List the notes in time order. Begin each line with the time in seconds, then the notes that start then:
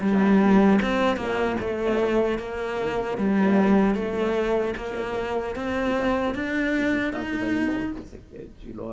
0.00 G3
0.81 C4
1.16 A#3
1.60 A3
2.38 A#3
3.17 G3
3.95 A3
4.76 A#3
5.55 C4
6.34 D4
7.12 D#4